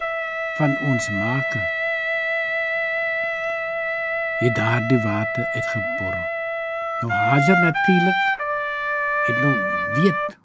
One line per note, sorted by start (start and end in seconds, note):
0.00 7.08 E5
7.08 7.73 F5
7.74 8.38 G5
8.38 10.32 D5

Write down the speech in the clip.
van ons Maker het daardie water uitgeborrel. Nou Hajar natuurlik het nou weet